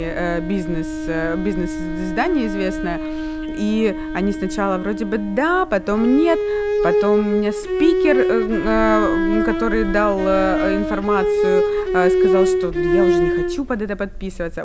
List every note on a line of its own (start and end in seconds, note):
0.00 5.92 D#4
5.94 7.63 G#4
7.64 8.49 F#4
8.50 10.16 E4
10.16 11.00 D#4
11.02 11.85 G#4
11.85 12.70 F#4
12.73 13.58 F4